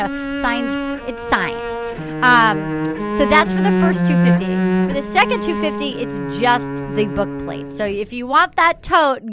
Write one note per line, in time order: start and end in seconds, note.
0.00 0.97 C#4
0.97 1.96 A#3
1.97 2.95 D#3
2.97 3.45 G#3
3.45 3.94 F#3
3.94 4.40 F3
4.40 4.89 F#3
4.92 5.90 G#3
5.90 7.87 C#3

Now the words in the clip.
a signed. It's signed. Um, so that's for the first 250. For the second 250, it's just the book plate. So if you want that tote,